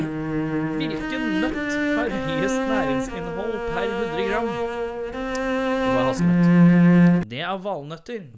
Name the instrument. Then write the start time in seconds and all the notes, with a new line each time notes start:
cello
0.00 D#3
0.99 D#4
1.54 D4
2.09 C4
3.08 A#3
5.13 C4
6.17 F3